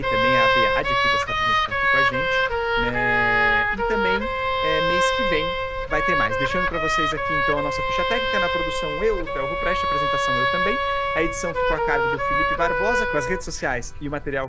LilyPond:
\new Staff \with { instrumentName = "oboe" } { \time 4/4 \tempo 4 = 143 c''2 cis''4 dis''4 | cis''4 c''4 ais'4 gis'4~ | gis'4 ais'4 c''2~ | c''2 cis''4 c''8 cis''8 |
dis''4 cis''4 c''2~ | c''2 cis''2~ | cis''2.~ cis''8 b'8 | ais'4 cis''4 b'2 | }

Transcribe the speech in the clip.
E também a Bead aqui da Sabrina que tá aqui com a gente, né? E também é, mês que vem vai ter mais. Deixando para vocês aqui, então, a nossa ficha técnica na produção eu, o Theo Rupreste, apresentação eu também. A edição ficou a cargo do Felipe Barbosa, com as redes sociais e o material